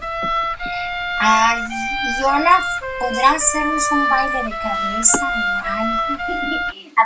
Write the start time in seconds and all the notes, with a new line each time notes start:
0.00 E5
0.59 F5
1.69 G5
2.25 F5
2.81 C5
3.39 D5
4.49 E5
5.06 F5
5.63 E5
6.17 F5